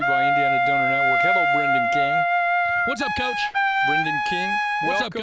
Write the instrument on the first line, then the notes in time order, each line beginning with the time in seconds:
trumpet
0.00 F5
2.98 G#5
3.53 G5
4.04 G#5